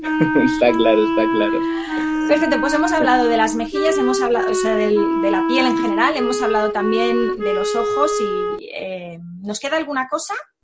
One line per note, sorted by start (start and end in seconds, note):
0.00 0.61 D#4
0.64 1.85 E4
1.85 3.68 D#4
3.72 4.31 G4
4.31 4.92 F#4
4.92 6.14 E4
6.14 6.74 G#4
6.74 7.35 F#4
7.37 8.59 G#4